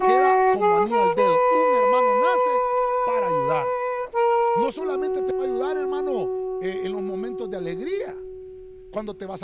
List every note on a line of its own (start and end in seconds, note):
0.00 0.57 F#4
0.57 0.86 G#4
0.89 1.15 A#4
1.15 4.09 B4
4.13 4.71 A#4
4.71 9.41 F#4